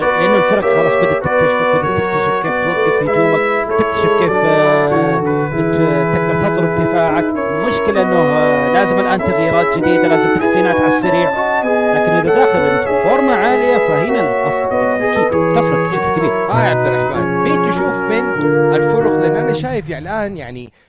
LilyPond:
<<
  \new Staff \with { instrumentName = "trumpet" } { \time 4/4 \tempo 4 = 98 d''4 e''4 d''4 cis''4 | d''4 e''4 cis''4 d''4 | cis''8 b'2.~ b'8 | cis''4 dis''2 e''4 |
fis''4 gis''4 a''4 gis''4 | fis''4 e''2. | dis''4 cis''2 b'4 | cis''4 ais'2 fis'4 | }
  \new Staff \with { instrumentName = "horn" } { \time 4/4 b'4 cis''4 b'4 ais'4 | b'2 a'2~ | a'4 gis'2. | ais'4 b'2 a'8 gis'8 |
fis'4 b'4 cis''8 dis''4. | cis''2 b'4 cis''4~ | cis''8 b'4. ais'4 fis'4 | gis'4 fis'4 f'4 dis'4 | }
  \new Staff \with { instrumentName = "trombone" } { \time 4/4 fis'4 g'4 fis'2~ | fis'4 e'2 d'8 e'8 | fis'4 e'2.~ | e'4 fis'2 e'4 |
b'8 a'8 gis'8 fis'8 e'8 fis'8 gis'4 | a'4 gis'2 fis'4~ | fis'8 gis'16 a'16 gis'4 fis'8 e'8 dis'4 | cis'2 ais2 | }
  \new Staff \with { instrumentName = "tuba" } { \time 4/4 b4 ais4 b4 fis4 | b8 a8 gis4 a8 gis8 fis4 | e8 d8 e2 e'8 dis'8 | cis'4 b2 cis'4 |
dis'4 e'8 dis'8 cis'4 b4 | a8 b8 cis'4 gis4 ais4 | b4 e4 fis4 b,4 | f4 fis4 d4 dis4 | }
>>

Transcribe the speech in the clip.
لأنه الفرق خلاص بدأت تكتشفك بدأت تكتشف كيف توقف هجومك تكتشف كيف آه، تقدر تضرب دفاعك. مشكلة إنه آه، لازم الآن تغييرات جديدة لازم تحسينات على السريع. لكن إذا داخل أنت ب form ة عالية فهنا الأفضل. طبعا أكيد تفرق بشكل كبير. هاي عبد الرحمن مين تشوف من الفرق؟ لأن أنا شايف يعني الآن يعني